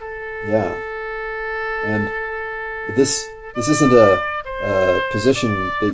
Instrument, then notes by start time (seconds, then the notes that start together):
oboe
0.00 A4
3.54 D5
4.44 C5
5.34 D5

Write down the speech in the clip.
yeah, and this this isn't a, a position that